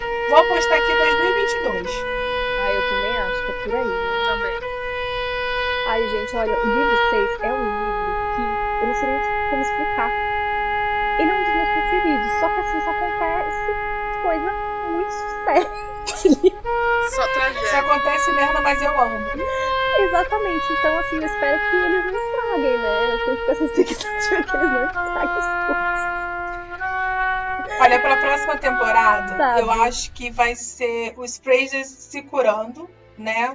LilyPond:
\new Staff \with { instrumentName = "oboe" } { \time 4/4 \tempo 4 = 65 ais'2 b'2 | ais'4 b'2 ais'4 | gis'1~ | gis'1~ |
gis'2 ais'8 c''8 cis''4~ | cis''4 c''4 cis''4 gis'4 | ais'2 gis'8 fis'8 f'4~ | f'4 fis'4 gis'4 fis'4 | }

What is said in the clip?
vou apostar aqui 2022. Ah, eu também acho que é por aí. né? Também. Ai, gente, olha, o livro 6 é um livro que eu não sei nem como explicar. Ele é um dos meus preferidos, só que assim, só acontece coisa muito séria. nesse livro. Só tragédia. acontece merda, mas eu amo. Exatamente, então assim, eu espero que eles não estraguem, né? Eu sempre com essa expectativa que eles não estraguem as coisas. Olha, para a próxima temporada, Sabe. eu acho que vai ser os Frasers se curando, né?